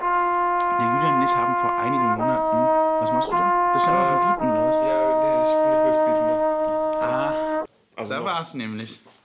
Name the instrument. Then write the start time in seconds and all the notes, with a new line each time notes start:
trombone
0.00 F4
2.18 D#4
3.31 F4
4.38 D#4